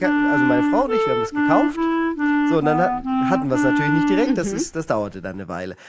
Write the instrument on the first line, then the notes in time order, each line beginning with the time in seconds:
clarinet
0.00 D4
0.85 A4
1.31 D4
1.73 E4
2.15 D4
2.59 B3
3.02 C4
3.51 D4